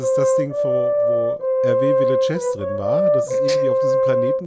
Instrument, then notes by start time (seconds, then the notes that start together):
horn
0.00 C5
0.49 D5
1.40 C5
2.33 B4
2.58 C#5
2.82 D5
3.27 C5